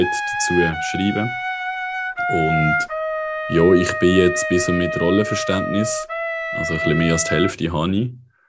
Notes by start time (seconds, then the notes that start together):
0.00 G#5
0.72 F#5
2.16 F5
2.88 D#5
6.08 E5